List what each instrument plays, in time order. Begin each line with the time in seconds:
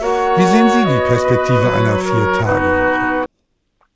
0.00 bassoon A#3, clarinet F#4, oboe C#5, flute F#5
0.84 bassoon B3, flute D#5
1.23 oboe B4
1.60 bassoon F#3, flute C#5
2.04 oboe A#4
2.43 bassoon B3, clarinet D#4, oboe F#4, flute B4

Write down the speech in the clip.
Wie sehen Sie die Perspektive einer Vier-Tage-Woche?